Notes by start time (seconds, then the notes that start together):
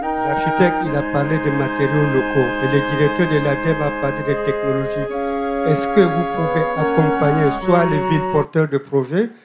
0.00 D#4 A#4 G5
0.83 G#3 C5 G#5
4.23 G#4 D#5
5.07 C#4 C#5 F5
6.35 B3
6.75 A#3 C#4 F#5
7.18 G#3
7.60 F#3 F#4 A#5